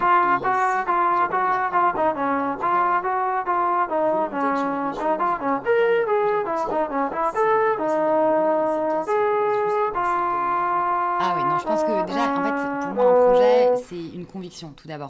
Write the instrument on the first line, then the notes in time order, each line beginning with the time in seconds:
trombone
0.00 F4
0.43 F#4
0.86 F4
1.31 F#4
1.72 F4
1.96 D#4
2.15 C#4
2.61 F4
3.03 F#4
3.46 F4
3.89 D#4
4.31 C#4
5.00 D#4
5.19 F4
5.40 C#4
5.65 A#4
6.06 G#4
6.45 E4
6.70 D#4
6.90 C#4
7.12 E4
7.35 A4
7.78 D#4
9.06 G#4
9.94 F4
11.64 D#4
12.08 C#4
12.95 B3